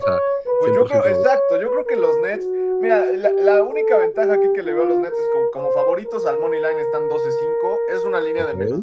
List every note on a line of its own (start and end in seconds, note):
0.00 0.44 C#5
0.45 0.91 B4
0.95 1.64 C#5
1.64 1.85 B4
1.85 2.32 A#4
2.33 3.22 F#4
3.22 3.68 G4
3.69 4.14 A4
4.14 4.60 G4
4.63 5.08 F4
5.08 5.54 A#4
5.55 6.01 C5
6.04 8.78 A#4